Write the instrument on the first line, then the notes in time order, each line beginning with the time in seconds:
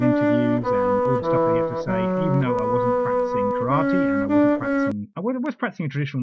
bassoon
0.00 D4
0.63 B3
1.21 E3
1.86 F#3
2.44 B3
3.68 C#4
4.27 D4
4.61 C#4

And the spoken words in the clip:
interviews, and all the stuff that he had to say. Even though I wasn't practicing karate and I wasn't practicing, I was practicing a traditional